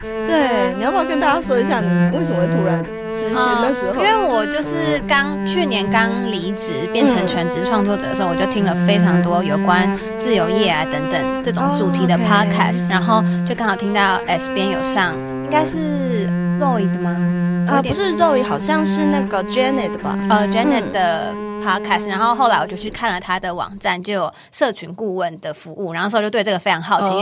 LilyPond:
\new Staff \with { instrumentName = "cello" } { \time 4/4 \tempo 4 = 84 a8 b8 c'4 g8 f8 e4 | a4 b8 c'8 d'8 d8 g4~ | g4 a4 b4 c'4 | f4 g4 a4 c'4 |
f2. ais4 | c'4 c4 f2~ | f4 gis4 g4 gis4 | g4 gis2. | }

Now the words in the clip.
哦、对，你要不要跟大家说一下，你为什么会突然？咨询的时候，因为我就是刚去年刚离职变成全职创作者的时候，嗯、我就听了非常多有关自由业啊等等这种主题的 podcast，、哦 okay、然后就刚好听到 S 边有上，应该是 Zoe 的吗？啊，不是 Zoe，好像是那个 Janet 的吧？呃，Janet 的。Podcast，然后后来我就去看了他的网站，就有社群顾问的服务，然后时候就对这个非常好奇，oh.